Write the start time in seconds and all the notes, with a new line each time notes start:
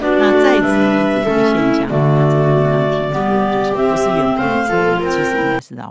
0.00 B3 D4 F#4 D5
0.31 A3
0.61 G3 B4 E5
1.23 A3 C#4 A4
1.55 E4
1.88 D3 A3 F#4 D5
3.11 G3 B3 G4
3.74 C4 E5
4.36 A3 C5 F5
4.67 F3 F4 A4
4.99 C4 A#4 G5
5.33 E4